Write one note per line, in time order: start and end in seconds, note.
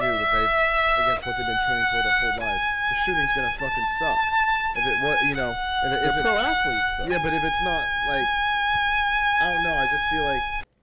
0.00 1.18 E5
1.22 2.40 F#5
2.40 3.57 G#5
3.58 4.74 A5
4.74 5.33 G#5
5.34 7.09 F#5
7.09 10.62 G#5